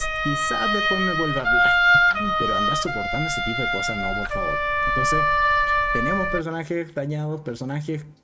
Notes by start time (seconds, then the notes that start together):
0.00 D#5
1.43 F5
2.14 D#5
2.86 F5
4.30 D5